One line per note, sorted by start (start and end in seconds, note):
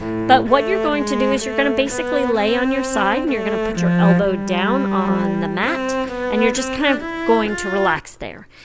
0.00 0.46 A2
0.48 0.92 A3
0.92 1.39 G#3
1.39 1.86 A3
1.90 2.35 B3
2.35 3.28 C4
3.28 3.75 A3
3.76 4.22 F3
4.22 5.62 G3
5.64 6.08 C4
6.08 6.55 B3
6.57 6.80 C4
6.80 7.00 D4
7.00 7.47 E4
7.49 7.95 F4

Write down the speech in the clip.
But what you're going to do is you're going to basically lay on your side and you're going to put your elbow down on the mat and you're just kind of going to relax there.